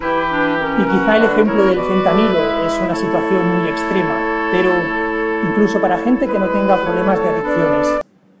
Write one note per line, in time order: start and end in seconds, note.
0.00 1.16 E3
0.00 0.26 E4
0.00 0.87 G4
0.00 0.57 B4
0.30 0.59 D4
0.59 1.17 C#4
0.59 1.17 A#4
0.87 1.45 F#4
1.16 1.45 D3
1.16 1.45 D4
1.16 1.44 B4
1.44 1.73 C#3
1.44 1.74 E4
1.44 1.72 A#4
1.44 1.74 C#5
1.72 2.03 B2
1.72 2.33 F#4
1.72 2.88 B4
1.72 2.32 D5
2.06 2.35 A3
2.32 2.90 G#3
2.32 7.41 E4
2.32 2.90 E5
2.90 6.25 A3
2.90 6.26 A4
2.90 6.23 C#5
6.23 6.83 G#3
6.23 6.82 B4
6.23 7.12 B4
6.83 7.42 A3
6.83 7.42 C#5
7.12 7.99 A4
7.41 8.00 B3
7.41 7.99 D4
7.41 8.01 D5